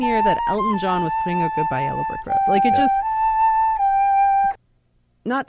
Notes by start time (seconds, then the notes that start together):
0.00 A5
0.36 A#5
0.57 C6
0.72 A5
2.27 G5
3.01 A5
3.77 G5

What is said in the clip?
year that Elton John was putting out Goodbye Yellow Brick Road. Like it Yeah. just not